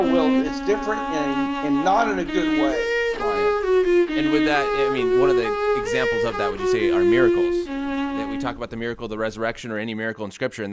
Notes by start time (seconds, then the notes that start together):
0.00 C4
0.43 C#4
2.28 D#4
2.71 A#4
3.18 G#4
3.63 F#4
3.84 F4
4.08 D#4
4.53 G#4
4.97 F#4
5.43 G#4
5.85 A#4
6.32 G#4
6.58 F#4
6.79 F4
7.65 C#4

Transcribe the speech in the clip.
Well, it's different in, and not in a good way, Ryan. Yeah. And with that, I mean, one of the examples of that, would you say, are miracles? That we talk about the miracle of the resurrection or any miracle in Scripture, and